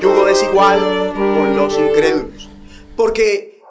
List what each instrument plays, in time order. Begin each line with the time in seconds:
0.00 bassoon D#4, viola F#4, saxophone A4, violin C5
0.26 viola G4, saxophone G4
0.55 bassoon F#3, viola D4, saxophone A4, violin D5
1.13 bassoon G3, saxophone G4, violin A#4
1.68 bassoon D3, violin A4
1.96 saxophone F#4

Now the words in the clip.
yugo desigual con los incrédulos. Porque,